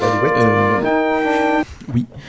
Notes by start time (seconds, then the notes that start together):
0.00 A#3 F4 A#4 D5
0.82 D#4 G5
1.23 D4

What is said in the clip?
Alouette. Euh, oui,